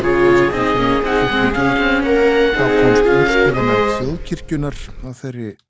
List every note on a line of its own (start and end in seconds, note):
0.00 0.50 C#3
0.00 0.52 F4
0.00 2.04 G#4
0.00 0.52 C#5
0.51 0.76 C4
0.51 0.77 D#4
0.51 1.02 D#5
0.76 1.01 A#3
0.76 1.02 C#4
1.02 1.27 C4
1.02 1.29 D#4
1.02 1.53 F#5
1.30 1.55 G#3
1.30 1.53 C4
1.53 2.53 C#4
1.53 1.78 C#4
1.53 2.03 F5
1.78 2.03 C4
2.03 2.53 A#3
2.03 2.55 A#4
2.03 3.04 F#5
2.53 3.05 C4
2.53 3.03 D#4
2.53 3.28 G#4
3.03 3.56 C#4
3.03 3.28 F4
3.03 3.52 F5
3.28 3.54 F#4
3.28 3.53 A#4
3.52 4.07 G#3
3.52 4.04 G#4
3.52 4.07 C5
3.52 4.03 D#5